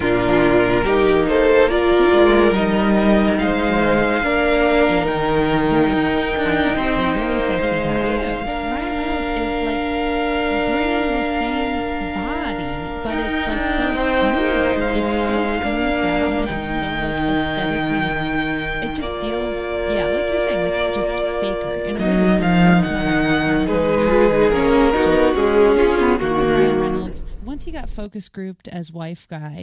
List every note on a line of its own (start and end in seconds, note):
0.00 0.84 A#2
0.00 0.86 D4
0.00 0.84 F4
0.00 1.26 A#4
0.84 2.12 A#3
0.84 1.69 D#4
0.84 1.26 G4
1.28 1.71 A4
1.28 1.69 C5
1.69 2.54 F4
1.69 3.40 A#4
1.69 2.54 D5
2.12 2.51 G#3
2.51 3.35 G3
2.51 4.23 D#4
2.51 3.37 D#5
3.37 4.23 G#3
3.37 4.24 C5
3.37 5.07 F5
4.23 5.07 A#3
4.23 5.05 D4
4.23 6.74 A#4
5.05 5.92 D#3
5.05 8.43 D#4
5.05 7.60 G5
5.93 6.35 D#4
6.36 6.77 D4
6.74 7.15 C4
6.74 8.43 C5
7.15 7.58 A#3
7.60 8.44 G#3
7.60 13.08 F5
8.44 13.09 A#3
8.44 13.07 D4
8.44 13.95 A#4
13.07 15.61 D#4
13.07 13.51 D#4
13.07 14.77 G5
13.51 13.93 D4
13.93 14.34 C4
13.93 15.63 C5
14.34 14.75 A#3
14.75 15.59 G#3
14.75 16.45 F5
15.63 16.48 A#3
15.63 16.47 D4
15.63 23.65 A#4
16.45 18.99 D#3
16.45 19.03 D#4
16.45 18.98 G5
18.99 21.95 A#3
18.99 21.98 F4
18.99 21.96 D5
21.98 22.40 F#3
21.98 24.07 D#4
21.98 22.40 D#5
22.40 22.82 F3
22.40 22.82 F5
22.82 23.67 D#3
22.82 23.66 F#5
23.65 24.51 G#3
23.65 24.92 G#4
23.65 24.49 B4
24.07 24.29 F4
24.31 24.52 D#4
24.49 24.93 A#3
24.49 24.92 C#4
24.49 25.34 A#4
24.92 25.33 B3
24.92 25.35 D#4
24.92 25.76 F#4
25.33 25.76 G#3
25.33 26.18 C#4
25.33 26.19 G#4
25.76 25.98 C#4
25.76 26.18 F4
25.99 26.20 B3
26.18 27.06 D#3
26.18 27.05 A#3
26.18 27.02 F#4
26.18 27.05 F#4